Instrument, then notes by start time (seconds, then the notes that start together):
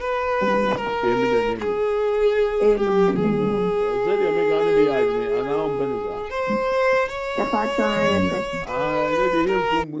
violin
0.00 B4
0.76 A#4
1.59 G#4
2.76 G4
3.15 G#4
6.30 C5
7.08 C#5
8.67 B4
9.47 A#4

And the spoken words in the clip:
Amen and amen. Sẹ́díẹ̀ mi kan ní mi yà àdìní, àná àwọn mpẹ́ ni sá. Yàtọ̀ àti ọ̀rọ̀ yẹn fẹ́. Ẹ̀yẹ́ de yẹn nkú mbù